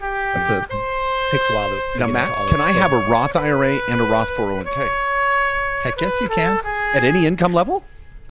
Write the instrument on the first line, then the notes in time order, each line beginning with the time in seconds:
oboe
0.00 G4
0.69 C5
2.02 C#5
3.35 B4
4.64 C#5
5.96 B4
6.29 A4
6.64 G#4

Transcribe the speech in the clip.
that's yeah. a takes a while to, to now, Matt. Can I have a Roth IRA and a Roth 401k? Heck yes, you can at any income level.